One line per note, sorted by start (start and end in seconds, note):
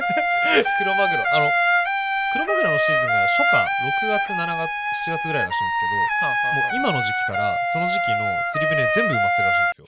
0.00 0.61 F5
0.64 1.25 G5
1.25 1.85 F5
1.85 2.46 G5
2.47 3.07 D#5
3.07 3.66 F5
3.66 4.26 G5
4.26 5.48 G#5
5.49 6.09 A#5
6.09 6.69 G#5
6.69 7.30 F#5
7.33 8.53 F5
8.53 9.12 D#5
9.12 9.72 F5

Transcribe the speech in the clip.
黒マグロ、あの、黒マグロのシーズンが初夏、6月、7月、7月ぐらいらしいんですけど、はあはあはあもう今の時期から、その時期の釣り船全部埋まってるらしいんですよ。